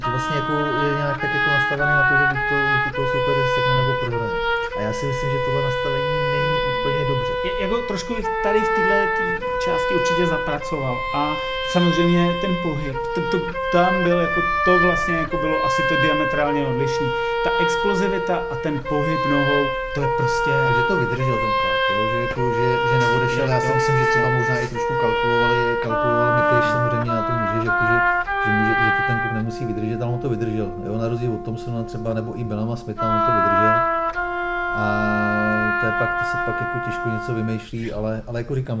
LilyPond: \new Staff \with { instrumentName = "oboe" } { \time 4/4 \tempo 4 = 51 dis'4 gis'8 fis'8 gis'8 b'4 ais'8 | b'2. a'4 | b'4 c''2 ais'8 c''8 | d''4 c''4 ais'2 |
c''4 ais'4 c''4 ais'4 | a'4 ais'4 d'4 e'8 f'8 | g'4 f'2. | e'4 f'2. | }